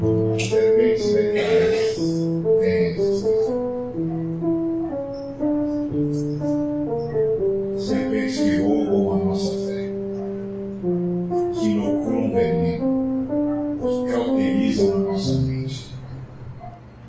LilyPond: \new Staff \with { instrumentName = "tuba" } { \time 4/4 \tempo 4 = 122 a,4 a4 gis4 a4 | e4 a4 g8 a8 b4 | e4 e'4 cis'4 d'4 | d4 d'4 ais8 a8 g4 |
c'4 d'4 g2~ | g2 f4 f'8 e'8 | d'8 c'8 ais4 c'4 d'4 | b4 c'4 g4 c4 | }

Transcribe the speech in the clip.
serpentes letais vêm a existência. Serpentes que roubam a nossa fé, que inoculam veneno, cauterizam a nossa mente,